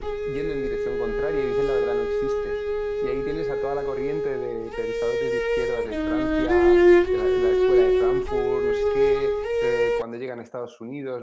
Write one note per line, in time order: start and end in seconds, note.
0.02 4.72 G#4
4.72 5.89 A#4
5.89 6.48 D#4
6.49 7.05 F4
7.05 8.22 F#4
8.27 9.44 G#4
9.44 10.02 A#4